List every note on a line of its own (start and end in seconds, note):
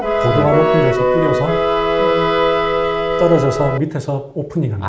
0.00 0.48 G#3
0.00 0.49 G#4
0.00 0.46 B4
0.00 0.96 E5
0.46 0.94 A#3
0.46 1.42 F#4
0.46 0.93 C#5
0.94 1.42 B3
0.94 3.78 B4
0.94 1.42 D#5
1.42 3.78 E3
1.42 3.78 G#4
1.42 3.78 E5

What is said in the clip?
고도가 네. 높은 데서 뿌려서 네. 떨어져서 밑에서 오프닝 합니다.